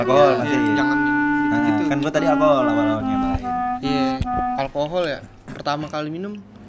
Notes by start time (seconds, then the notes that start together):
0.00 F#4
0.40 D4
2.13 C#4
2.56 D4
2.97 C4
3.39 B3
3.79 C4
4.21 B3